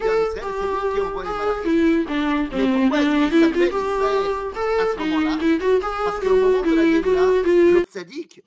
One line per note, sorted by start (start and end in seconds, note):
0.00 0.40 A4
0.42 1.24 G4
1.24 1.64 G#4
1.64 2.05 E4
2.07 2.49 D4
2.51 2.91 C4
2.91 3.31 D4
3.31 3.52 E4
3.54 3.70 F4
3.70 4.53 G4
4.55 4.96 A4
4.97 5.39 D#4
5.40 5.60 E4
5.60 5.80 F#4
5.81 6.21 G#4
6.21 6.63 F#4
6.63 7.03 E4
7.03 7.44 F#4
7.44 7.84 F4